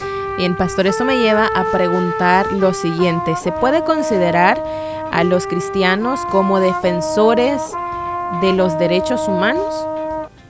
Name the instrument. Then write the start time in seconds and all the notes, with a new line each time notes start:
trombone
0.00 G4
0.87 A4
2.58 G4
2.98 F4
3.45 D#4
5.14 G4
6.00 F4
6.83 D#4
7.72 F4
8.56 D#4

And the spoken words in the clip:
Bien, pastor, eso me lleva a preguntar lo siguiente. ¿Se puede considerar a los cristianos como defensores de los derechos humanos?